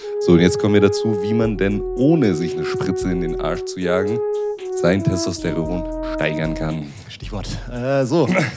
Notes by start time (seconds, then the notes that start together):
0.00 G#4
1.54 F#4
3.81 G#4
4.57 F#4
4.95 E4
5.33 D#4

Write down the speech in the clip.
So, und jetzt kommen wir dazu, wie man denn ohne sich eine Spritze in den Arsch zu jagen, sein Testosteron steigern kann. Stichwort. Äh, so,